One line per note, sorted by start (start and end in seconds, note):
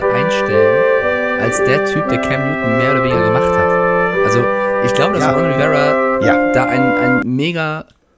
0.00 0.51 G3
0.00 3.09 G4
0.00 0.49 B4
0.00 2.06 D5
0.50 1.02 A3
0.50 1.02 C5
1.02 1.53 B3
1.02 2.57 D5
1.57 2.04 G3
2.04 3.08 C4
2.04 3.09 E5
2.59 4.10 C5
3.09 4.13 F3
3.09 4.13 A4
3.09 5.16 D5
4.10 5.16 G3
4.10 6.20 G4
4.10 5.14 B4
5.16 6.19 C4
5.16 6.70 C5
5.16 6.21 E5
6.20 7.22 D4
6.20 7.22 F4
6.20 7.22 F5
6.70 7.22 B4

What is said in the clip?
einstellen, als der Typ, der Cam Newton mehr oder weniger gemacht hat? Also, ich glaube, dass Ja. Ron Rivera Ja. da ein, ein mega